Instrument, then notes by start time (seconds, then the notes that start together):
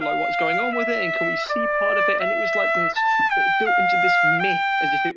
trumpet
0.00 F5
0.72 E5
1.48 D5
2.19 E5
2.95 A5
3.30 G5
3.66 F5
4.39 G5